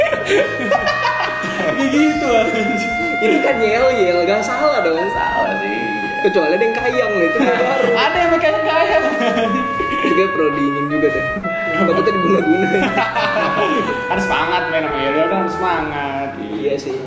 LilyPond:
\new Staff \with { instrumentName = "trumpet" } { \time 4/4 \tempo 4 = 121 dis''1 | f''1~ | f''2 ais''4 gis''4~ | gis''2 dis''4 e''4~ |
e''4 dis''2 cis''4~ | cis''2 dis''4 e''4 | cis''4 fis''4 e''8 d''8 cis''4 | b'2 a'2 | }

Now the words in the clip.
Kayak gitu Itu kan yel yel gak salah dong. Salah sih. Kecuali ada yang kayang lah itu yang baru. Ada yang kayak kaya. Itu kayak perlu diinin juga dah. Takutnya diguna-guna. harus semangat men sama Yel kan harus semangat. iya sih.